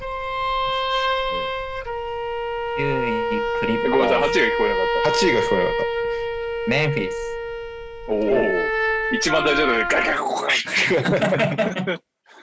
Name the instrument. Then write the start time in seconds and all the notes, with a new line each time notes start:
oboe
0.00 C5
1.85 A#4
8.33 A4
9.26 F4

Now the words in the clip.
ズ、9位クリッパごめんなさい、ーズ、8が聞こえなかった。8位が聞こえなかっ メンフィス、おお。一番大事なので、ガガガガガガい